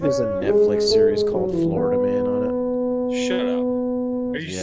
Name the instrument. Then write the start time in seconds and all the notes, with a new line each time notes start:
tuba
0.01 C#4
0.46 G#3
0.90 A3
1.10 G#3
1.33 F#3
1.52 E3
1.75 B3